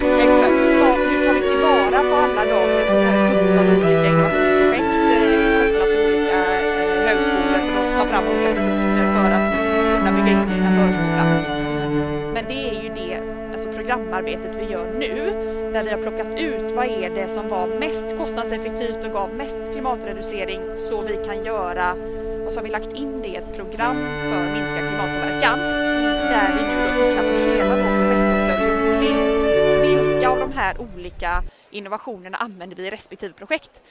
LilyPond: <<
  \new Staff \with { instrumentName = "violin" } { \time 4/4 \tempo 4 = 63 b'4. cis''8 d''2 | e''4 a''8 g''8 fis''2~ | fis''4 e''2 fis''4~ | fis''4 e''2.~ |
e''1~ | e''1~ | e''4 fis''2.~ | fis''4 e''4. d''4. | }
  \new Staff \with { instrumentName = "violin" } { \time 4/4 fis'4 b'8 ais'8 b'2~ | b'4 a'2. | b'2 a'2~ | a'1~ |
a'1~ | a'1~ | a'1 | b'2 a'2 | }
  \new Staff \with { instrumentName = "viola" } { \time 4/4 d'8 e'8 fis'2 g'4~ | g'8 fis'8 e'4 d'2~ | d'2 cis'4 d'4~ | d'4 cis'2.~ |
cis'1~ | cis'1~ | cis'4 d'2.~ | d'2 cis'4 fis'4 | }
  \new Staff \with { instrumentName = "cello" } { \time 4/4 b8 cis'8 d'8 cis'8 b8 a8 g8 fis8 | e8 d'8 cis'4 d'4. cis'8 | b8 a8 g4 a8 g8 fis8 e8 | d4 a2.~ |
a1~ | a1~ | a4 d2 d'8 cis'8 | b8 a8 g4 a4 d4 | }
>>